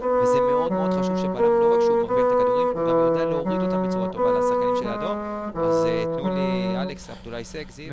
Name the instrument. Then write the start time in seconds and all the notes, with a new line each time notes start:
bassoon
0.00 B3
0.68 F#3
1.36 A#3
2.07 B3
2.74 E3
3.43 F#3
4.15 B3
4.82 G#3
5.53 E3
6.22 F#3